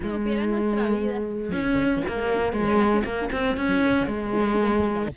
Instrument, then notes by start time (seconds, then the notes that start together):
cello
0.02 G#3
1.52 C#4
2.08 A#3
2.52 G#3
3.04 A#3
3.32 C4
3.57 C#4
4.06 G#3